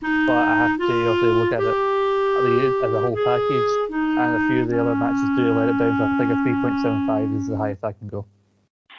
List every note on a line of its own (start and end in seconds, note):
0.02 0.78 D#4
0.78 1.55 F4
1.56 3.12 G4
3.12 3.89 G#4
3.89 4.66 D#4
4.67 7.75 C#4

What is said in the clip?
but I have to obviously look at it as a whole package. And a few of the other matches do let it down, so I think a 3.75 is the highest I can go.